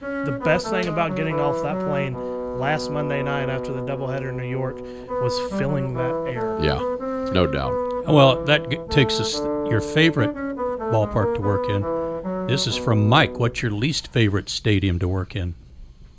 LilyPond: \new Staff \with { instrumentName = "bassoon" } { \time 4/4 \tempo 4 = 142 cis'4 b8 a8 gis8 fis8 e4 | fis4 b,2.~ | b,1 | b4 g8 fis8 e4 a4 |
b8 c'4. b4 e4~ | e4 a4 d2 | d'8 cis'8 b8 a8 gis8 ais8 b4 | e4 fis4 b,2 | }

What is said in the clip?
The best thing about getting off that plane last Monday night after the doubleheader in New York was filling that air. Yeah, no doubt. Well, that g- takes us your favorite ballpark to work in. This is from Mike. What's your least favorite stadium to work in?